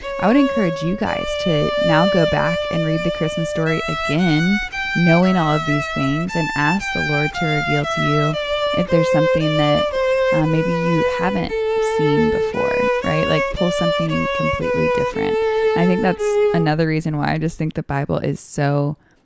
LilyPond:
\new Staff \with { instrumentName = "violin" } { \time 4/4 \tempo 4 = 115 cis''2 d''2~ | d''2. e''4 | fis''4 g''4 e''2 | a''4 g''4 f''4 e''4 |
d''4 c''4 d''4 c''4 | b'2 a'2 | b'4 cis''4 d''4 cis''4 | b'4 a'2 gis'4 | }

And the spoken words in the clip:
I would encourage you guys to now go back and read the Christmas story again, knowing all of these things, and ask the Lord to reveal to you if there's something that uh, maybe you haven't seen before, right? Like pull something completely different. And I think that's another reason why I just think the Bible is so